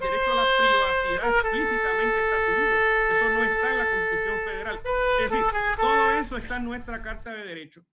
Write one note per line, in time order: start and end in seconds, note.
0.00 1.20 C5
1.22 1.43 A#4
1.43 4.79 A4
4.84 5.30 B4
5.30 5.52 A4
5.52 5.76 G#4
5.77 6.25 A4